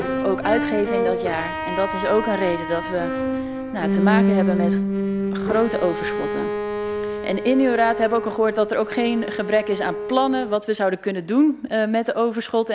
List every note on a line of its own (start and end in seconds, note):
0.00 0.42 C4
0.42 0.84 D4
0.84 1.26 A#3
1.28 2.95 D#4
2.95 3.79 C4
3.79 5.48 G3
5.50 10.56 G#3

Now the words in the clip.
ook uitgeven in dat jaar. En dat is ook een reden dat we nou, te maken hebben met grote overschotten. En in uw raad hebben we ook gehoord dat er ook geen gebrek is aan plannen wat we zouden kunnen doen uh, met de overschotten.